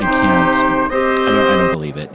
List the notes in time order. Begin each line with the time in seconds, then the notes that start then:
0.00 C3 D#4 G4 C5
0.89 C4 G4 C5 D#5